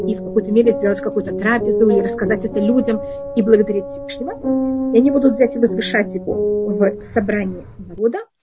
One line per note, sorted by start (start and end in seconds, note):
0.00 0.63 F#3
0.63 1.25 C#4
1.25 1.57 F#3
1.58 1.88 G#3
1.88 2.20 A#3
2.22 2.51 F#3
2.51 4.41 C#4
4.43 5.04 C4
5.04 5.67 C#4
5.67 6.30 F#3
6.31 6.94 G#3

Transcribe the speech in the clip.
и в какой-то мере сделать какую-то трапезу или рассказать это людям и благодарить Всевышнего. И они будут взять и возвышать его в собрании народа,